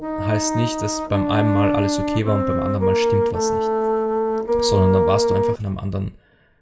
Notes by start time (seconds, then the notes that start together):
0.00 D#4
1.10 D4
2.24 C4
2.79 A#3
3.32 A3
4.46 A#3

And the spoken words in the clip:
heißt nicht, dass beim einen Mal alles okay war und beim anderen Mal stimmt was nicht. Sondern dann warst du einfach in einem anderen,